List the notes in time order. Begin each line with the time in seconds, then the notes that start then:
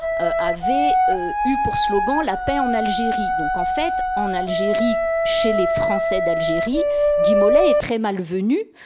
0.00 E5
0.60 F#5
1.14 G#5
2.26 F#5
4.46 E5
6.72 D5